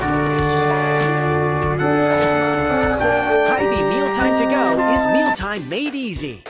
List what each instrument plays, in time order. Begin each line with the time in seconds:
0.00 tuba D3, trombone F#4, horn A4, trumpet D5
1.78 tuba D4, trombone A4, horn D5, trumpet F#5
2.69 tuba C4
2.98 tuba A#3, trombone D4, trumpet G5
3.27 tuba A3
3.57 tuba G3, trombone G4, trumpet A#5
4.18 tuba C4, horn D#5
4.77 trombone F4, trumpet A5
5.04 trombone D#4